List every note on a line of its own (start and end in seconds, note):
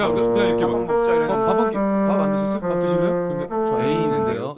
0.02 0.87 A#2
0.87 1.28 A#3
1.28 1.72 A3
1.72 2.59 G3
2.60 3.47 F3
3.49 4.35 A3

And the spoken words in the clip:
야, 밥- 그- 그냥 이렇게 밥 막- 한번 먹자 이런 어, 밥한 끼, 밥안 드셨어요? 밥 드실래요? 근데 저 애인 있는데요.